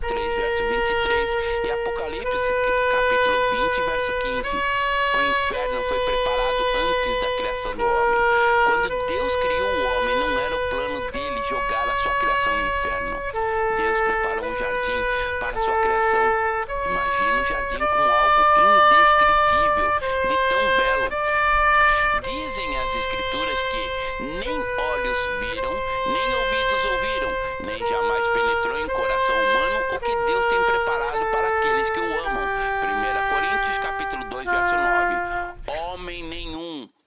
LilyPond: \new Staff \with { instrumentName = "oboe" } { \time 4/4 \tempo 4 = 54 ais'2 b'2 | cis''4 b'2 ais'4 | b'2 cis''2 | a'4 b'4 a'4 cis''4 |
d''2 c''4 d''4 | c''2 b'4 c''4~ | c''4 ais'4 c''4 ais'4 | a'4 g'2 f'4 | }